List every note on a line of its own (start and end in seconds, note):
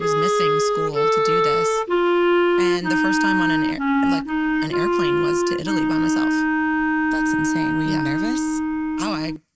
0.00 0.92 G#4
0.93 1.87 A4
1.87 2.81 F4
2.81 3.75 D#4
3.75 4.22 C#4
4.25 4.69 D#4
4.69 5.62 F4
5.62 9.36 D#4